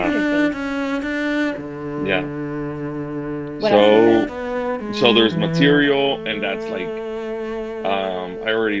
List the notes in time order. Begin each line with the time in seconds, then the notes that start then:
0.02 D4
0.52 C#4
1.02 D4
1.57 D3
3.77 D4
4.28 B3
4.79 G#3
5.30 E3
5.81 A3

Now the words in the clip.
is interesting. Yeah. What so so there's material and that's like um, I already